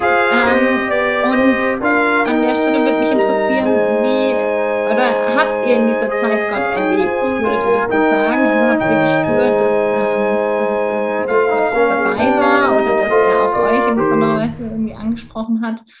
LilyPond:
<<
  \new Staff \with { instrumentName = "trumpet" } { \time 4/4 \tempo 4 = 133 f''4 dis''4 d''4 dis''4 | f''4 g''2 ais''4 | gis''1~ | gis''4. dis''4 f''8 g''8 gis''8~ |
gis''4. g''4 gis''4 g''8~ | g''8 gis''2.~ gis''8~ | gis''4 f''2 g''8 f''8 | dis''2 d''4 c''4 | }
  \new Staff \with { instrumentName = "horn" } { \time 4/4 c''2 d''4 c''4 | ais'1 | c''1~ | c''2~ c''8 cis''4 c''8~ |
c''8 ais'2 c''4 cis''8~ | cis''8 c''2.~ c''8~ | c''2 ais'8 gis'8 g'4~ | g'4 c''4 ais'2 | }
  \new Staff \with { instrumentName = "trombone" } { \time 4/4 gis'4 g'2. | f'4 dis'2.~ | dis'1~ | dis'4. gis'2~ gis'8~ |
gis'8 f'4 dis'2~ dis'8~ | dis'1~ | dis'4 f'8 dis'8 cis'4 d'4 | dis'4 f'2 g'4 | }
  \new Staff \with { instrumentName = "tuba" } { \time 4/4 f'4 c'4 b4 c'4 | d'4 dis'2 g4 | gis1~ | gis2~ gis8 cis'8 dis'8 f'8 |
c'8 cis'8 ais8 dis'2 dis8~ | dis8 gis2.~ gis8~ | gis4 a4 ais4 b4 | c'8 ais8 a4 ais4 dis4 | }
>>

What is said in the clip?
Ähm, und äh, an der Stelle würde mich interessieren, wie oder habt ihr in dieser Zeit Gott erlebt? Würdet ihr das so sagen? Also habt ihr gespürt, dass, ähm, dass es irgendwie, dass Gott dabei war oder dass er auch euch in besonderer Weise irgendwie angesprochen hat,